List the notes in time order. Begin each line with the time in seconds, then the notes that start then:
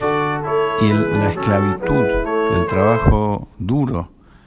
0.00 D3 F#4 A4 D5
0.43 A3 E4 C#5
0.89 E3 G#4 B4
1.13 D4
1.33 F#3 C#4 F#4 A4
1.79 G#3 B3 E4 B4
2.22 A3 C#5
2.67 E4 A4 C5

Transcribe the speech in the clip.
y la esclavitud, el trabajo duro,